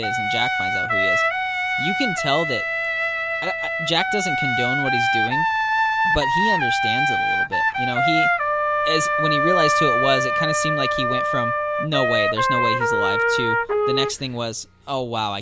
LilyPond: \new Staff \with { instrumentName = "trumpet" } { \time 4/4 \tempo 4 = 136 fis''2 e''4 fis''4~ | fis''4 e''2.~ | e''4 fis''2 g''4 | a''2 ais''4 g''4~ |
g''4 a''8 g''8 f''4 d''4~ | d''1~ | d''2. dis''4 | c''4 ais'2 gis'4 | }